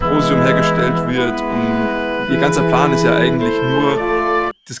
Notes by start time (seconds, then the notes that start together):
0.00 E3 G#3 B3 E4
1.13 G#3 B3 E4 B4
2.25 E3 E4 G#4
3.38 A3 A4 C5
3.95 F4 D5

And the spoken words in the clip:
Prosium hergestellt wird, um ihr ganzer Plan ist ja eigentlich nur das